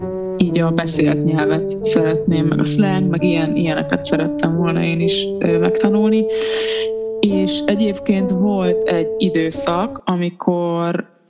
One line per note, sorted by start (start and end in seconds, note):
0.00 0.46 F#3
0.47 0.93 E3
0.93 1.39 D3
1.39 1.80 G3
1.80 2.26 A3
2.30 3.18 D3
3.18 3.64 D4
3.64 4.07 C#4
4.07 4.52 D4
4.56 4.99 F#3
4.99 5.44 G3
5.45 7.27 A3
7.29 7.72 D4
7.72 8.17 C#4
8.17 8.61 B3
8.61 9.52 A3
9.54 9.99 C#4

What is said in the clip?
így a beszélt nyelvet szeretném, meg a slang, meg ilyen, ilyeneket szerettem volna én is megtanulni. És egyébként volt egy időszak, amikor